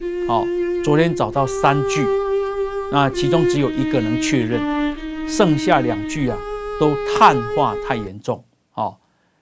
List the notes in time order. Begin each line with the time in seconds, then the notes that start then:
0.00 F4
1.34 G4
3.12 F4
3.60 D#4
4.50 D4
4.96 D#4
6.28 G#4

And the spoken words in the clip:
好，昨天找到三具，那其中只有一个能确认，剩下两具啊。都碳化太严重，哦，